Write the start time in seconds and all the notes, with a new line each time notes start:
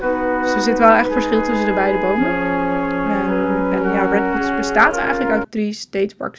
0.00 B3 D#4 F#4 B4
1.09 G#3 G#4
2.16 F3 C#4 C#5
3.25 F#3 B4
3.81 F#4 A#4
4.35 C#3 G#4
4.90 F4 A#4